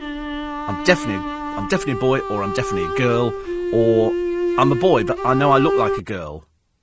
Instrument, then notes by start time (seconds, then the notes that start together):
viola
0.00 D4
1.72 G4
3.45 F4
5.16 G4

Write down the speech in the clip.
I'm definitely, I'm definitely a boy, or I'm definitely a girl, or I'm a boy, but I know I look like a girl.